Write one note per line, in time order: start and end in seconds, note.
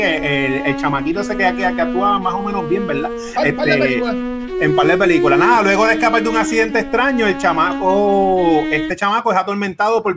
0.00 1.11 C#4
1.15 2.22 B3
2.22 3.33 A#3
3.38 4.48 B3
4.48 5.00 F#4
5.00 5.56 F4
5.58 6.68 D#4
6.68 8.35 C#4
8.37 8.91 D#4